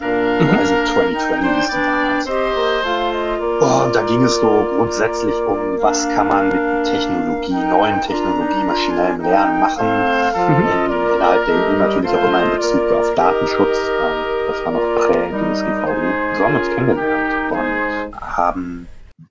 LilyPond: <<
  \new Staff \with { instrumentName = "flute" } { \time 4/4 \tempo 4 = 106 f''2 g''2 | dis''4 f''8 dis''8 d''2~ | d''2~ d''16 f''4.~ f''16~ | f''4~ f''16 g''4 ais''4. gis''16~ |
gis''16 g''4 f''4. dis''8 d''8.~ | d''16 dis''4 f''8 dis''8 d''4 dis''8.~ | dis''2 d''4 dis''4 | c''4 ais'2 c''4 | }
  \new Staff \with { instrumentName = "oboe" } { \time 4/4 ais'2~ ais'8 c''8 d''4 | c''2 ais'2~ | ais'1~ | ais'1~ |
ais'4~ ais'16 c''4 a'4 ais'8.~ | ais'4~ ais'16 c''4 ais'4.~ ais'16~ | ais'1 | gis'2 g'4 gis'4 | }
  \new Staff \with { instrumentName = "clarinet" } { \time 4/4 d'2 dis'4 d'4 | g'4 f'2.~ | f'2~ f'16 d'4.~ d'16~ | d'4~ d'16 dis'4 f'8 dis'8 f'8.~ |
f'16 dis'4 c'4 f'4.~ f'16~ | f'16 g'4 f'2 g'8.~ | g'2 f'4 dis'4~ | dis'4 f'4 dis'2 | }
  \new Staff \with { instrumentName = "bassoon" } { \time 4/4 ais,4 ais4 dis'8 d'8 b4 | c'8 ais8 a4 ais2~ | ais1~ | ais4~ ais16 dis'4 d'4.~ d'16~ |
d'16 dis'4 a4 f4 ais8.~ | ais16 a8 g8 a4 ais4 dis8.~ | dis2 ais4 g4 | gis4 cis4 dis4 gis4 | }
>>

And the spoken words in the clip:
Mhm. Horizon 2020 hieß die damals. Und da ging es so grundsätzlich um, was kann man mit Technologie, neuen Technologie, maschinellem Lernen machen. Mhm. In, innerhalb der EU natürlich auch immer in Bezug auf Datenschutz. Ähm, das war noch prä-DSGVO. So haben wir uns kennengelernt und haben